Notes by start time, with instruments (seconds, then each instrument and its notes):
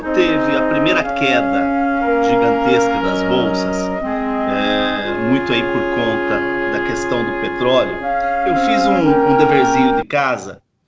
0.00 bassoon C4, clarinet D#4, oboe G#4, flute D#5
1.02 clarinet C#4, bassoon C#4, flute F5
2.00 bassoon A#3, oboe A#4
3.01 bassoon F#3, flute D#5
4.00 bassoon G#3, clarinet C4, oboe G#4
5.03 bassoon C#3, clarinet F4, flute C#5
7.99 bassoon C#4, clarinet C#4, flute F5
8.53 bassoon C4
9.02 bassoon A#3, oboe A#4, flute G5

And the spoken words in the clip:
teve a primeira queda gigantesca das bolsas, é, muito aí por conta da questão do petróleo, eu fiz um, um deverzinho de casa